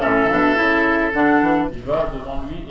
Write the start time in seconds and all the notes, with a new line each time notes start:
0.00 A2 C#4 A4 E5
0.30 B2 D4
0.56 C#3 E4
1.12 D3 D4 F#5
1.41 E3